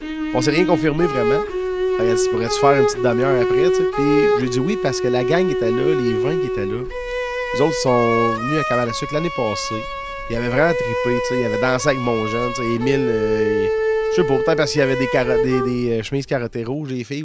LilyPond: \new Staff \with { instrumentName = "viola" } { \time 4/4 \tempo 4 = 122 dis'2 gis'4 fis'4~ | fis'4 gis'4 fis'2 | gis'4 fis'2.~ | fis'2 b'2 |
cis''4 dis''4 cis''2~ | cis''4 b'2. | cis''2 a'2~ | a'2 b'4 a'8 g'8 | }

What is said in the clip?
on s'est rien confirmé vraiment. Fait qu'elle dit Pourrais-tu faire une petite demi-heure après, tu sais. Puis j'ai dit oui, parce que la gang était là, les 20 qui étaient là. Les autres sont venus à Cabane à Sucre l'année passée. Puis ils avaient vraiment trippé, tu sais. Ils avaient dansé avec mon jeune, tu sais. Émile, euh, je sais pas, peut-être parce qu'il y avait des, euh, chemises carottées rouges, les filles,